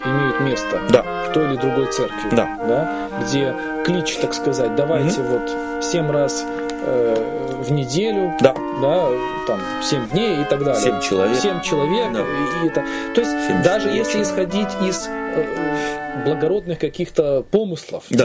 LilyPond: <<
  \new Staff \with { instrumentName = "flute" } { \time 4/4 \tempo 4 = 116 c''4 dis''4 f''4 g''8 gis''16 ais''16 | gis''8 g''8 f''4 g''2 | f''1~ | f''2.~ f''8 g''8~ |
g''8 ais''2 gis''4 fis''8~ | fis''8 f''4 fis''4 a''4 gis''8~ | gis''4. fis''4 e''8 d''4 | e''2 fis''2 | }
  \new Staff \with { instrumentName = "oboe" } { \time 4/4 g'4 c''8 ais'8 c''8 d''8 dis''4~ | dis''4 ais'2.~ | ais'1~ | ais'1~ |
ais'4. dis''2 c''8~ | c''8 cis''2. d''8~ | d''8 a'2.~ a'8 | b'4 a'2. | }
  \new Staff \with { instrumentName = "clarinet" } { \time 4/4 dis'2 gis'4 ais'8 g'8 | dis'4 d'4 dis'2 | d'1~ | d'2.~ d'8 dis'8~ |
dis'8 f'4 fis'4 dis'4 gis'8~ | gis'4. cis'4 fis'4.~ | fis'8 e'4 d'4 cis'8 d'4 | b8 e'8 cis'4 d'4 cis'4 | }
  \new Staff \with { instrumentName = "bassoon" } { \time 4/4 c'8 ais8 gis8 g8 f4 dis4 | gis4 ais8 gis8 g8 f8 dis4 | ais1~ | ais2.~ ais8 dis'8~ |
dis'8 d'4 dis'4 c'4 gis8~ | gis8 cis'4 a8 gis8 fis4 b8~ | b8 cis'4 d'4 cis'8 b8 fis8 | g4 a4 d2 | }
>>